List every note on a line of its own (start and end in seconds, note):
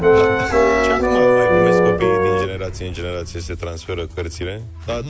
0.00 0.50 A3
0.00 0.49 C4
0.00 0.49 A4
0.00 0.51 F#5
0.49 0.99 A#3
0.49 1.00 C#4
0.49 0.74 G4
0.49 1.01 E5
0.75 1.48 F#4
0.99 1.48 B3
0.99 1.96 B3
0.99 1.99 D5
1.48 1.97 F3
1.48 1.98 G#4
1.96 2.47 F#3
1.96 2.45 A#3
1.96 2.47 F#4
1.96 2.48 C#5